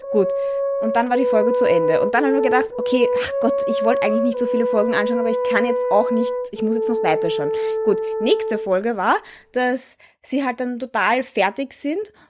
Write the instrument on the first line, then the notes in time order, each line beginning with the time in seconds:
horn
0.00 C#5
1.06 B4
2.13 A4
2.71 B4
3.25 C#5
4.32 B4
6.55 A4